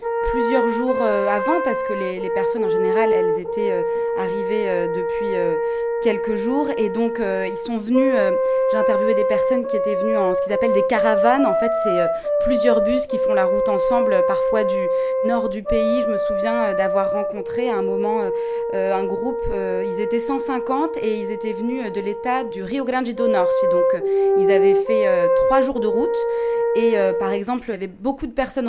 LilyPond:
\new Staff \with { instrumentName = "horn" } { \time 4/4 \tempo 4 = 70 ais'4 c''4. ais'8 a'4 | ais'1~ | ais'4~ ais'16 c''2 cis''8.~ | cis''16 c''8 d''8 e''4 d''4 c''8.~ |
c''2~ c''16 d''4.~ d''16~ | d''16 ais'2.~ ais'8.~ | ais'2. c''4 | g'4 c''4 ais'2 | }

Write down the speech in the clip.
plusieurs jours euh, avant, parce que les, personnes en général, elles étaient euh, arrivées depuis quelques jours et donc euh, ils sont venus euh, j'ai interviewé des personnes qui étaient venues en ce qu'ils appellent des caravanes. En fait c'est euh, plusieurs bus qui font la route ensemble parfois du nord du pays. Je me souviens d'avoir rencontré à un moment un groupe ils étaient 150 et ils étaient venus de l'état du Rio Grande do Norte. Donc ils avaient fait trois jours de route et euh, par exemple, il y avait beaucoup de personnes